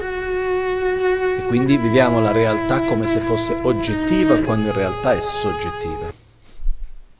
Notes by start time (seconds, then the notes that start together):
0.00 F#4
1.68 E4
3.87 D#4
4.44 G#4